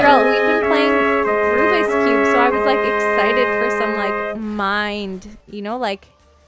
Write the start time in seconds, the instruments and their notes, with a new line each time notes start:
0.00 bassoon C4, horn G#4, trumpet D#5 G#5
0.60 bassoon C#4, trumpet C#5 E5
1.24 bassoon G#3, trumpet C5 D#5
1.86 bassoon C#4, trumpet C#5 E5
2.51 bassoon G#3, trumpet C5 D#5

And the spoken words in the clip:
Jurell, we've been playing Rubik's Cube, so I was like excited for some like mind, you know, like